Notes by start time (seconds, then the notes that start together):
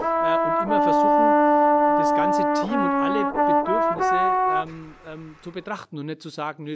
0.00 E4
0.67 D4
2.67 C#4
3.35 D4
3.64 E4
3.98 F#4